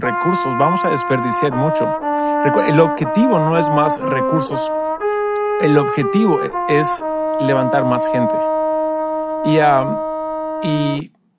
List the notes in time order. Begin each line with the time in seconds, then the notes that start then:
0.03 F4
1.51 D#4
2.00 D4
3.03 D#4
3.53 D4
3.99 C4
4.51 D#4
5.00 G#4
6.00 G4
6.52 F4
6.99 D#4